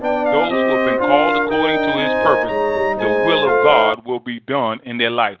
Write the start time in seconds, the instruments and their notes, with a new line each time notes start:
0.00 tuba B3, trombone D4, horn D5, trumpet G5
0.25 trumpet F5
0.49 tuba C4, trombone G4, horn C5, trumpet D#5
0.98 tuba D4, trombone F4, trumpet F5
1.20 horn A#4
1.48 trombone D#4, tuba D#4, trumpet G5
1.73 tuba D4
1.95 tuba C4, horn C5, trumpet G#5
2.22 tuba A#3
2.46 tuba G#3, horn C#5, trumpet A#5
2.74 tuba G3
2.95 tuba G#3, horn C5, trumpet G#5
3.43 tuba A3, trombone F4, trumpet F5
3.70 trombone D#4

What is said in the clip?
those who have been called according to his purpose, the will of God will be done in their life.